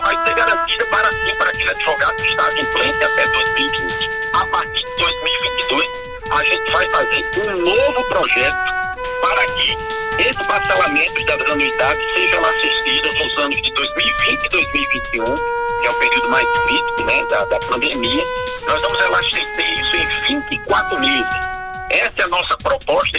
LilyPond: \new Staff \with { instrumentName = "oboe" } { \time 4/4 \tempo 4 = 87 e'4 a'4. gis'8 a'4~ | a'2. b'4~ | b'4 a'2 b'4 | fis'4 b'4 a'4 g'4 |
a'1 | d''4 cis''4 ais'2~ | ais'2 b'4 ais'4 | gis'2 fis'2 | }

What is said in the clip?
vai ser garantida para sim para aquele advogado que está adimplente até 2020. A partir de 2022, a gente vai fazer um novo projeto para que esse parcelamento das anuidades seja lá assistido nos anos de 2020 e 2021, que é o período mais crítico né, da, da pandemia. Nós vamos elastecer isso em 24 meses. Essa é a nossa proposta